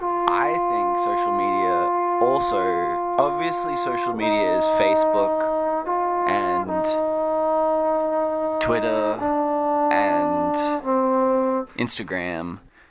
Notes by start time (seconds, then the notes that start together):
0.00 F4
4.19 D#4
5.85 F4
6.67 D#4
9.19 D4
10.83 C4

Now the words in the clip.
I think social media also, obviously, social media is Facebook and Twitter and Instagram,